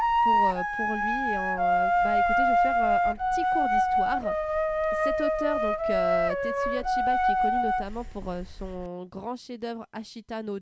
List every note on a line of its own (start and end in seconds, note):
0.00 0.52 A#5
0.54 1.57 G#5
1.57 3.14 F5
3.17 4.21 F#5
4.22 5.77 D#5
5.77 6.29 E5
6.29 6.81 C#5
6.82 7.86 F#5